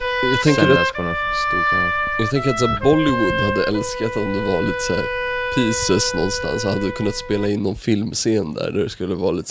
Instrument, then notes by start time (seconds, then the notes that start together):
oboe
0.00 B4
0.46 C5
0.93 D5
2.34 E5
2.80 C5
3.72 B4